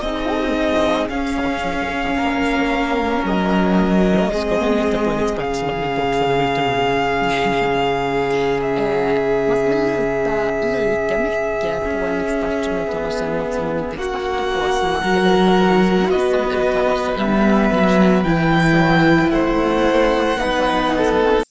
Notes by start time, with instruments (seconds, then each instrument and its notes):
0.00 cello C4, viola D#4, violin G#4 D#5
1.09 cello C#4, viola C#4, violin F5
2.17 cello A#3, violin A#4
3.23 cello F#3, violin D#5
4.29 cello G#3, viola C4, violin G#4
5.37 cello C#3, viola C#4, violin F5
8.61 violin E5
11.84 cello C#4
12.87 cello B3
13.94 cello A#3, violin F#4 F#5
15.01 cello F#3, viola F#4, violin A#4
16.08 cello B3, violin B4 D#5
17.16 cello G3, viola B3, violin E5
17.72 cello F#3
18.23 cello E3, viola E4, violin G5
19.30 cello A3, violin C5 F#5
20.36 cello B3, viola D#4, violin B4
20.97 violin A4